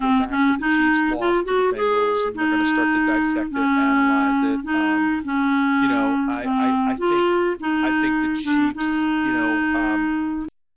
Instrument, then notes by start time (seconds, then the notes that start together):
clarinet
0.00 C4
0.29 C#4
0.59 D#4
1.18 F4
1.44 F#4
1.74 G#4
2.34 D#4
3.50 C#4
4.63 D#4
5.24 C#4
6.41 C4
6.97 F4
7.59 D#4
8.43 D4
8.75 D#4